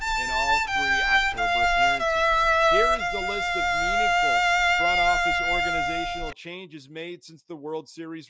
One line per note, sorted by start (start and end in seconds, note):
0.00 0.67 A5
0.67 1.33 G5
1.37 1.99 F5
1.99 2.98 E5
2.98 6.32 F5